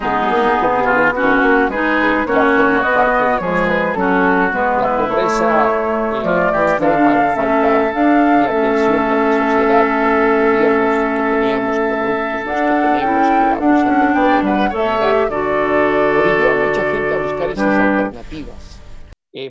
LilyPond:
<<
  \new Staff \with { instrumentName = "flute" } { \time 4/4 \tempo 4 = 106 gis'2 fis'4 b'4 | cis''4 dis''4 cis''8 b'8 a'4 | b'4 cis''2 d''4 | f''4 e''4 f''4 e''4~ |
e''1~ | e''2 fis''4 g''4 | fis''4 g''8 fis''8 e''4 d''4~ | d''2. b'4 | }
  \new Staff \with { instrumentName = "oboe" } { \time 4/4 dis'4. f'8 fis'4 gis'4 | fis'2 gis'4 fis'4~ | fis'8 e'2~ e'8 f'8 g'8 | a'1~ |
a'1~ | a'1~ | a'4 d''8 b'8 cis''4 a'4~ | a'2. g'4 | }
  \new Staff \with { instrumentName = "clarinet" } { \time 4/4 b2 cis'4 dis'4 | cis'4 b4 gis4 cis'4 | b4 a2. | d'4 cis'4 d'4 cis'4~ |
cis'1~ | cis'2 d'4 e'4 | d'2 a'8 g'8 fis'4~ | fis'2. d'4 | }
  \new Staff \with { instrumentName = "bassoon" } { \time 4/4 gis8 ais8 b4. ais8 gis4 | ais4 b4 f4 fis4 | gis4 a2 f8 e8 | d4 a4 d'4 a4~ |
a1~ | a2 d'4 cis'4 | d'8 cis'8 b8 g8 a4 d4~ | d2. g4 | }
>>